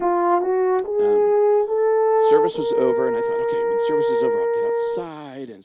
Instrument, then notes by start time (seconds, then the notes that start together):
horn
0.00 F4
0.41 F#4
0.84 G#4
1.67 A4
2.54 A#4